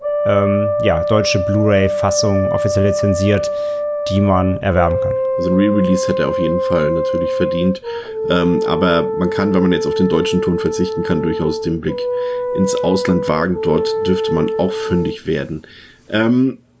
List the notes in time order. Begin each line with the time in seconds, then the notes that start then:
0.00 D5
4.67 C5
7.83 A#4
8.04 A4
11.87 B4
13.52 A4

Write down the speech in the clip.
ähm, ja, deutsche Blu-ray-Fassung offiziell lizenziert, die man erwerben kann. Also ein Re-Release hätte er auf jeden Fall natürlich verdient. Ähm, aber man kann, wenn man jetzt auf den deutschen Ton verzichten kann, durchaus den Blick ins Ausland wagen. Dort dürfte man auch fündig werden. Ähm,